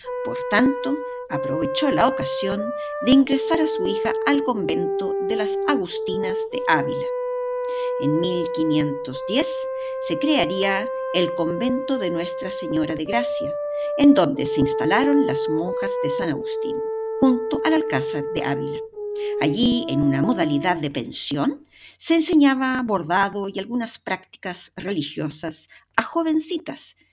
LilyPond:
\new Staff \with { instrumentName = "horn" } { \time 4/4 \tempo 4 = 92 b'2 c''2 | d''4 a'2 g'4~ | g'4 a'4 b'2~ | b'2 c''2~ |
c''1 | d''2 a'2 | b'4 a'2.~ | a'4 gis'4 e'2 | }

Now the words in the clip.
Por tanto, aprovechó la ocasión de ingresar a su hija al convento de las Agustinas de Ávila. En 1510 se crearía el convento de Nuestra Señora de Gracia, en donde se instalaron las monjas de San Agustín, junto al Alcázar de Ávila. Allí, en una modalidad de pensión, se enseñaba bordado y algunas prácticas religiosas a jovencitas